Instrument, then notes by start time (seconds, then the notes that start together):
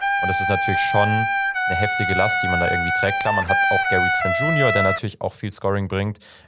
trumpet
0.00 G5
1.54 F#5
3.07 G5
3.25 A5
3.48 G5
3.85 F#5
4.21 E5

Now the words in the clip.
Und das ist natürlich schon eine heftige Last, die man da irgendwie trägt. Klar, man hat auch Gary Trent Jr., der natürlich auch viel Scoring bringt.